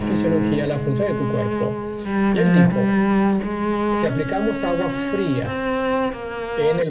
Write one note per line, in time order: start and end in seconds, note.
0.00 0.67 G#2
0.69 2.05 G#3
2.05 2.36 G3
2.36 2.70 F3
2.71 3.39 G3
3.43 4.08 G#3
4.08 5.44 C#4
5.45 6.12 C4
6.12 6.80 A#3